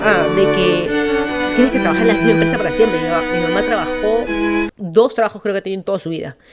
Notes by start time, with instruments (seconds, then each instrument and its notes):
0.00 cello D3, viola A3, violin F#4 D5
0.86 cello D4, viola D4, violin A4 F#5
1.06 cello C#4
1.29 cello B3, violin B4
1.52 cello A3
1.70 cello G3, viola E4, violin G5
1.92 cello F#3
2.16 cello E3
2.55 cello B3, viola D#4, violin F#5
4.25 cello G#3, viola E4, violin G#5